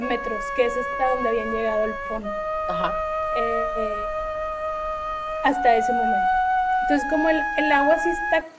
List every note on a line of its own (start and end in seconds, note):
0.00 2.20 C#5
2.22 5.49 D#5
5.49 6.94 F#5
6.94 8.40 G#5